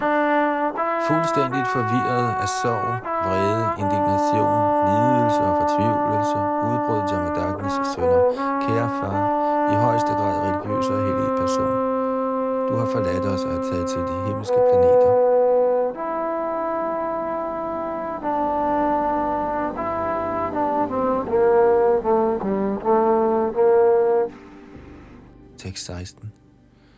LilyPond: \new Staff \with { instrumentName = "trombone" } { \time 4/4 \tempo 4 = 79 d'4 e'4 fis'2 | e'4 d'2.~ | d'2 cis'8 b8 cis'4 | d'2 c'2~ |
c'2. b4~ | b4 e'2. | d'2 e'4 d'8 c'8 | ais4 a8 g8 a4 ais4 | }